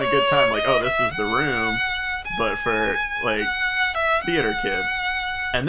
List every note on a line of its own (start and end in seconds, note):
0.00 0.54 C#5
0.54 0.82 D#5
0.83 1.11 E5
1.11 2.24 F#5
2.24 3.37 G#5
3.38 3.94 F#5
3.94 4.21 E5
4.21 5.62 F#5